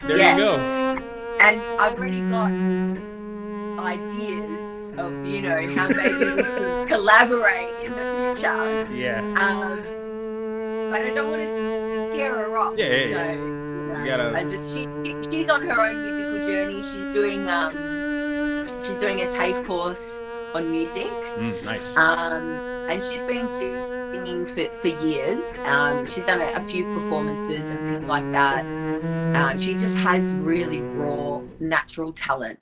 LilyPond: \new Staff \with { instrumentName = "cello" } { \time 4/4 \tempo 4 = 61 cis'8 c'8 ais4 fis4 gis4~ | gis4 cis4 cis'8 b8 ais4 | b8 a8 gis4 a2~ | a4 d2. |
d'4 cis'4 d'4 b4 | ais2 b2~ | b4 ais4 b8 ais8 gis4 | dis8 cis8 dis8 e8 fis4 b,4 | }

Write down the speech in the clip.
There Yeah. you go. and I've already got ideas of you know how maybe we can collaborate in the future. Yeah. Um, but I don't want to scare her off. Yeah, yeah, so yeah. you know, gotta- I just she, she she's on her own musical journey. She's doing um she's doing a TAFE course on music. Mm, nice. Um, and she's been singing for, for years. Um, she's done a, a few performances and things like that. Um, she just has really raw, natural talent.